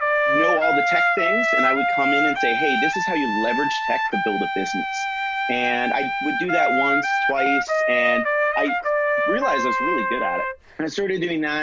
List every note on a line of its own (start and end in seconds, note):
0.00 0.59 D5
0.61 1.17 F5
1.17 1.76 E5
1.76 2.35 F5
2.35 2.93 G5
2.93 4.10 A5
4.12 6.47 G5
6.47 7.03 F5
7.03 7.32 G5
7.36 7.66 F5
7.68 8.24 D#5
8.24 8.52 D5
8.52 8.67 D#5
8.67 8.82 F5
8.83 9.41 D5
9.41 10.59 C5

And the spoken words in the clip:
know all the tech things and I would come in and say, hey, this is how you leverage tech to build a business. And I would do that once, twice, and I realized I was really good at it. And I started doing that.